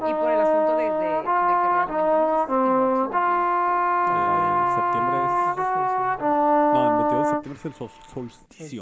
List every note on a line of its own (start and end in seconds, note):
0.00 1.24 D#4
1.25 1.87 F4
1.88 2.47 D#4
2.47 3.09 C4
3.12 5.56 F4
5.56 6.18 F#4
6.19 7.43 D4